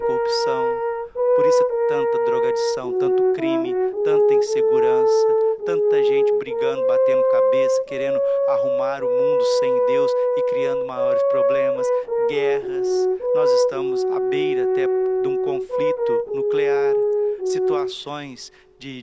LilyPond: \new Staff \with { instrumentName = "horn" } { \time 4/4 \tempo 4 = 107 ais'2 b'4 ais'4~ | ais'4 fis'4 e'8 fis'8 gis'4 | a'2 gis'4. ais'8 | c''2 cis''2 |
b'2.~ b'8 cis''8~ | cis''4 b'8 ais'8 gis'8 fis'4 b'8~ | b'8 fis'2.~ fis'8 | b'8 ais'8 gis'2 fis'4 | }